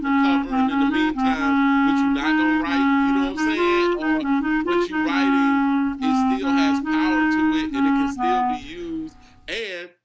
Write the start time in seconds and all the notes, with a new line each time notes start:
0.00 C#4
0.49 C4
0.69 C#4
0.89 D#4
1.13 C4
1.37 C#4
2.20 D#4
2.65 C#4
3.34 D#4
3.55 F4
3.98 D#4
4.20 C#4
4.41 D#4
4.64 F4
4.89 D#4
5.07 C#4
5.98 C4
6.39 C#4
6.82 D#4
7.69 C#4
8.15 B3